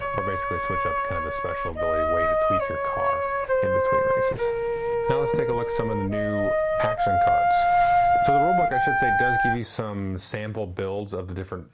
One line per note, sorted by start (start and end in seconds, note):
0.00 1.71 C#5
1.75 2.59 D#5
2.59 3.46 C#5
3.47 4.34 C5
4.37 6.09 A#4
6.09 6.96 D#5
6.96 8.69 F5
8.69 9.56 G5